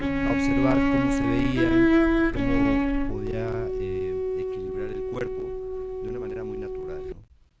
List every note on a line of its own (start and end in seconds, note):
0.00 1.54 C#4
1.56 2.33 E4
2.35 3.09 C#4
3.09 7.12 F#4